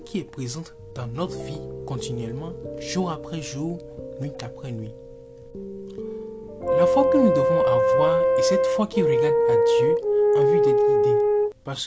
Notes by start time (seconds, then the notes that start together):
0.00 A#4
6.65 C5
8.93 A#4
10.02 G#4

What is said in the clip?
qui est présente dans notre vie continuellement, jour après jour, nuit après nuit. La foi que nous devons avoir est cette foi qui regarde à Dieu en vue d'être guidé, parce